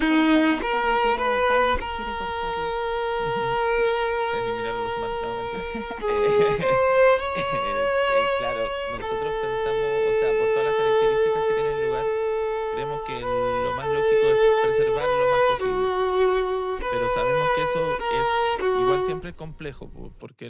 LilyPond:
\new Staff \with { instrumentName = "violin" } { \time 4/4 \tempo 4 = 100 dis'4 ais'4 b'4 ais'4~ | ais'1~ | ais'2 gis'4 c''4 | cis''2. a'4~ |
a'1~ | a'2 b'4 a'4~ | a'4 b'4 fis'2 | b'2 ais'4 fis'4 | }